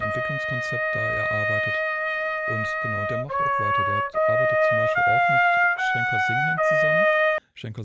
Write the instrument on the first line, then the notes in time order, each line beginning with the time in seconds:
trumpet
0.00 D#5
3.28 C#5
4.14 D#5
4.94 F5
5.77 F#5
6.57 D#5